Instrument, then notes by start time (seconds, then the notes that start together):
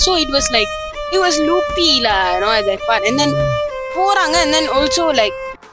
violin
0.00 D#5
0.94 D5
1.83 D#5
2.79 D5
3.69 C5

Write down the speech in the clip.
So it was like it was லூப்பில no and then போறாங்க and then also like